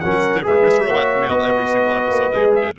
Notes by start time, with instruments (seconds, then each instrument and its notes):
0.00 tuba F#3, trombone C#4, horn A#4, trumpet F#5
0.42 tuba G#3, trombone G#4, horn B4, trumpet E5
0.87 tuba A#3, trombone F#4, horn C#5
1.29 tuba B3, horn B4, trumpet D#5
2.10 tuba A#3
2.34 tuba G#3, trombone G#4
2.55 trumpet E5